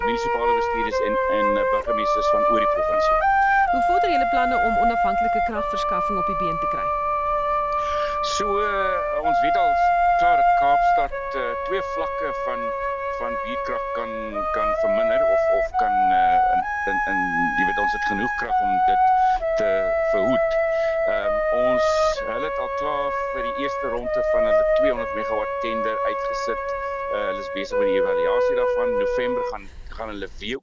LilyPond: \new Staff \with { instrumentName = "flute" } { \time 4/4 \tempo 4 = 65 ais'4 c''4 d''4 dis''8 g''8 | f''2 d''2~ | d''2 f''2 | cis''2.~ cis''8 dis''8 |
e''4 fis''4 gis''2 | fis''4 e''2 dis''4 | cis''2 dis''4 cis''4~ | cis''2 b'2 | }